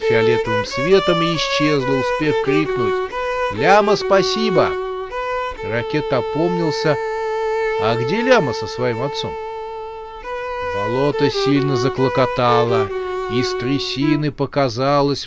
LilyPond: \new Staff \with { instrumentName = "violin" } { \time 4/4 \tempo 4 = 135 a'4 b'8 cis''8 d''4 cis''4 | b'4 a'8 g'8 fis'4 b'4 | a'8 g'8 fis'2~ fis'8 b'8~ | b'8 a'2.~ a'8~ |
a'1~ | a'2. b'4~ | b'4 a'8 g'8 fis'4 b'4 | a'8 g'8 fis'2~ fis'8 e'8 | }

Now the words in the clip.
фиолетовым светом и исчезла, успев крикнуть. «Ляма, спасибо!» Ракет опомнился, а где Ляма со своим отцом? Болото сильно заклокотало, из трясины показалось